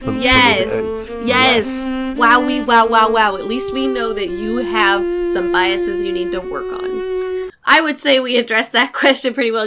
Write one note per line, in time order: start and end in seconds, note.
0.01 0.53 C4
0.53 1.06 A3
1.07 1.61 A#3
1.62 2.15 C4
2.15 2.67 D4
2.67 3.21 A#3
3.23 4.27 G4
4.27 6.41 F4
6.41 7.49 F#4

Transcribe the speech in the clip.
P- Yes. Uh, yes. yes. Wow, we wow, wow, wow. At least we know that you have some biases you need to work on. I would say we addressed that question pretty well.